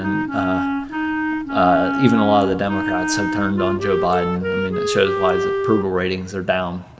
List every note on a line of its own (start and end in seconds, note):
0.00 0.26 D#4
0.26 0.85 C#4
0.89 1.44 D#4
1.44 2.62 C#4
2.66 3.54 D#4
3.54 3.79 F4
3.79 4.08 G4
4.08 4.38 A4
4.41 4.70 A#4
4.70 4.99 G#4
5.01 5.86 G4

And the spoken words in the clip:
And, uh, uh, even a lot of the Democrats have turned on Joe Biden. I mean, it shows why his approval ratings are down.